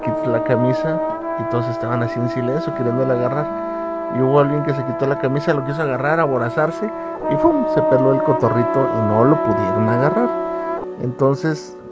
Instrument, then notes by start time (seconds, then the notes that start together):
trombone
0.00 D#4
1.20 E4
7.22 D#4
8.42 E4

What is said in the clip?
quites la camisa y todos estaban así en silencio queriéndole agarrar. Y hubo alguien que se quitó la camisa, lo quiso agarrar, aborazarse y ¡fum! se peló el cotorrito y no lo pudieron agarrar. Entonces,